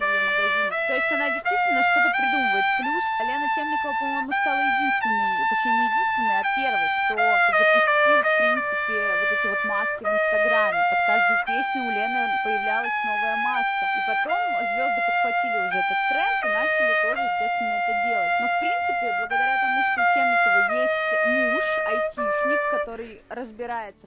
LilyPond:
\new Staff \with { instrumentName = "trumpet" } { \time 4/4 \tempo 4 = 84 d''4 e''4 f''4 g''4 | a''2 g''4 a''4~ | a''4 g''4 f''8 dis''8 d''8 dis''8 | d''2 dis''4 f''4 |
g''2 gis''4 g''4 | f''2 g''4 dis''4 | f''2. g''4 | f''4 dis''2 d''4 | }